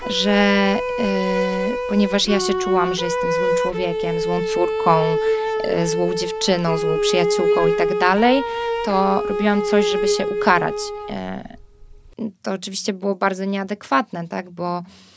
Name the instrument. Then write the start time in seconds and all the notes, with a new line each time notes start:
violin
0.00 B4
2.27 F#4
2.98 B4
3.72 A4
6.64 G#4
8.15 A#4
8.91 G#4